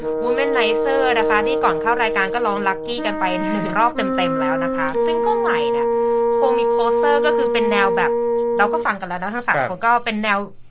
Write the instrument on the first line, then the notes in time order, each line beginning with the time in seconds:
bassoon
0.00 D#3
2.96 D#4
3.94 C4
4.92 A#3